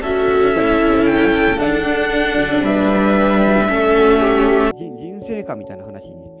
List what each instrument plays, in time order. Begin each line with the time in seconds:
0.00 cello C#4, viola F#4, violin A4 E5
0.55 viola E4
1.06 violin G5
1.57 cello D4, viola D4, violin F#5
2.63 cello G3, violin B4 E5
3.68 cello A3, viola C#4, violin A4
4.21 violin G4